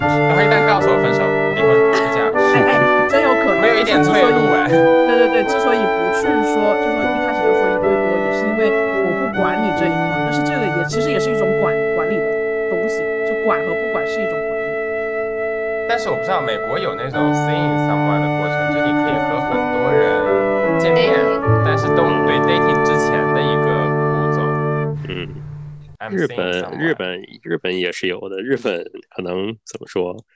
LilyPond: <<
  \new Staff \with { instrumentName = "trumpet" } { \time 4/4 \tempo 4 = 77 f''4 e''2 d''4 | e''4 fis''4 g''2 | fis''2 e''2 | fis''2 e''2~ |
e''1~ | e''2 fis''2~ | fis''2 e''4. d''8~ | d''1 | }
  \new Staff \with { instrumentName = "horn" } { \time 4/4 a'4 ais'4 a'4 g'8 fis'8 | e'4 a'4 b'4 a'4~ | a'4 b'2 a'4~ | a'1~ |
a'1~ | a'1~ | a'4 b'2~ b'8 a'16 g'16 | fis'1 | }
  \new Staff \with { instrumentName = "trombone" } { \time 4/4 d'2 cis'4 d'4 | a'8 g'8 fis'4 b4 e'4 | d'2. cis'4 | d'2 cis'2~ |
cis'1~ | cis'2 d'2~ | d'2~ d'8 cis'16 b16 cis'4 | a1 | }
  \new Staff \with { instrumentName = "tuba" } { \time 4/4 d4 g4 a4 b4 | cis'4 d'4 e'4 cis'4 | d'8 cis'8 b8 a8 g4 a8 g8 | fis8 e8 d4 a2~ |
a1~ | a2 d2 | d'8 cis'8 b8 a8 g8 e8 a8 a,8 | d1 | }
>>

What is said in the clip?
然后一旦告诉我分手，离婚，就这样，哎哎，真有可能，没有一点退路哎。哎。对对对，之所以不去说，就说一开始就说一对多，也是因为我不管你这一块儿。但是这个也其实也是一种管管理的东西，就管和不管是一种管理。对。但是我不知道美国有那种 seeing someone 的过程，就你可以和很多人见面，但是都对 dating 之前的一个步骤。嗯。日本日本日本也是有的，日本可能怎么说？